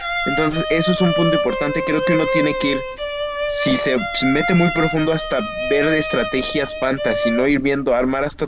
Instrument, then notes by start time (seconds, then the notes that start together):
violin
0.00 F5
0.53 D#5
0.98 D5
1.47 C5
2.98 D5
3.96 F5
4.96 D#5
6.96 D5